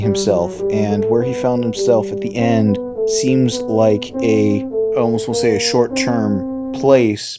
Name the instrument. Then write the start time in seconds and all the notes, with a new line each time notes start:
tuba
0.01 G3
0.27 F#3
0.57 G3
0.88 A3
1.18 B3
1.75 G3
2.37 C4
2.65 B3
2.95 A3
3.51 B3
4.13 C4
4.70 A3
5.29 A#3
5.90 C4